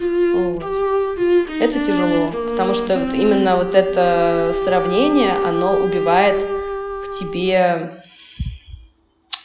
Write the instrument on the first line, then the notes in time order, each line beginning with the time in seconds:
viola
0.00 F4
0.61 G4
1.17 F4
1.47 D#4
1.72 D4
2.32 A#3
2.92 C4
3.49 G4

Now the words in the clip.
Вот. Это тяжело, потому что вот именно вот это сравнение, оно убивает в тебе,